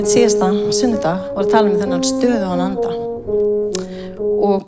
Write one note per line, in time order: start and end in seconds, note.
0.00 0.90 G#3
0.90 1.36 C#4
1.37 1.83 G#3
1.85 2.30 C4
2.30 2.52 C#4
2.52 2.75 C4
2.75 3.21 A#3
3.26 3.71 G#3
3.71 4.17 F#3
4.17 4.59 G#3